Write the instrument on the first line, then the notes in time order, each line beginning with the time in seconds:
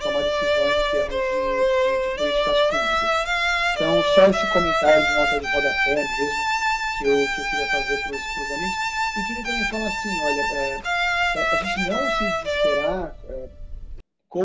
violin
0.00 D5
1.10 C5
2.17 D5
2.71 E5
3.25 F5
3.76 D5
4.32 E5
4.85 F5
5.43 G5
5.96 A5
7.03 G5
8.12 A5
9.44 G5
9.72 A5
10.84 F5
11.36 E5
11.64 F5
11.76 G5
11.90 E5
12.44 D5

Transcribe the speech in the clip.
tomar decisões em termos de, de, de, políticas públicas. Então, só esse comentário de nota de rodapé mesmo, que eu, que eu queria fazer para os amigos. E queria também falar assim, olha, é, a gente não se desesperar é, com